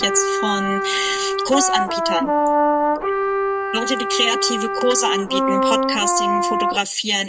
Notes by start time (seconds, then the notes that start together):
0.00 G4
1.51 F#4
1.88 E4
2.25 D4
3.01 G4
5.28 C4
5.99 F4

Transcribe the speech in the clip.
jetzt von Kursanbietern. Leute, die kreative Kurse anbieten, Podcasting, Fotografieren